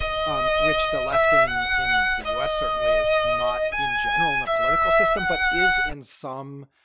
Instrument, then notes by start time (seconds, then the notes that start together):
violin
0.00 D#5
1.12 E5
1.47 F#5
2.24 D#5
3.71 G#5
4.46 E5
5.16 F#5